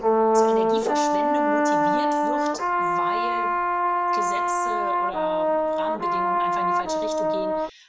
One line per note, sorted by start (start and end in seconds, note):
0.00 0.86 A3
0.86 2.58 D4
2.59 5.13 F4
5.13 5.98 D#4
6.00 6.84 F4
6.84 7.69 D#4